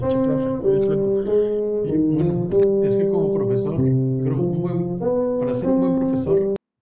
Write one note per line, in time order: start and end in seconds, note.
0.01 0.62 C4
0.62 1.25 G3
1.26 1.88 G#3
1.88 2.19 D#3
2.19 2.50 F3
2.50 3.75 G3
3.76 4.37 C3
4.37 4.99 F3
5.00 5.63 B3
5.63 6.26 C4
6.26 6.56 G3